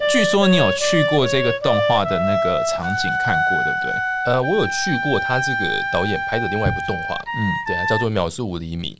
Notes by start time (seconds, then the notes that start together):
0.00 D5
0.40 C#5
0.80 D5
1.22 C#5
1.61 D5
2.02 E5
2.81 F#5
4.41 G5
7.25 A#5
7.64 A5